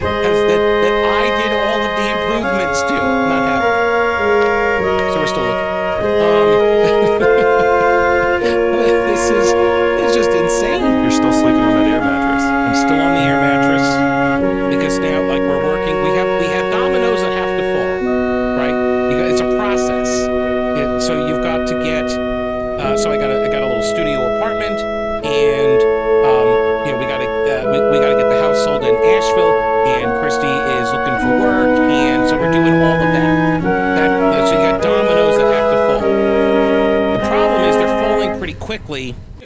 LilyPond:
<<
  \new Staff \with { instrumentName = "clarinet" } { \time 4/4 \tempo 4 = 50 dis''2 f''2 | dis''2 f''4 cis''4~ | cis''4 dis''4 f''2 | cis''2. dis''4~ |
dis''2. e''4~ | e''4 cis''2 e''4 | cis''4 fis''2 gis''4 | fis''8 e''8 dis''8 e''8 dis''2 | }
  \new Staff \with { instrumentName = "flute" } { \time 4/4 c''2 cis''2~ | cis''4 c''8 ais'8 c''4 ais'4~ | ais'4 gis'2. | ais'2. b'4~ |
b'1~ | b'4 a'2 b'4 | a'4 cis''4 b'2 | ais'4 b'4 ais'4 gis'4 | }
  \new Staff \with { instrumentName = "cello" } { \time 4/4 gis'2. ais'4~ | ais'4 gis'4 f'2~ | f'4 dis'4 cis'2~ | cis'4 fis'2.~ |
fis'2. e'4~ | e'1~ | e'2 dis'4 e'8 dis'8 | cis'4 gis'4 cis'4 c'4 | }
  \new Staff \with { instrumentName = "tuba" } { \time 4/4 gis2 cis'8 c'8 ais8 gis8 | fis4 gis4 a4 ais4~ | ais4 c'4 cis'4 cis4 | fis2. b4~ |
b2. gis4~ | gis4 a2 gis4 | a4 ais4 b4 e4 | fis4 gis4 g4 gis4 | }
>>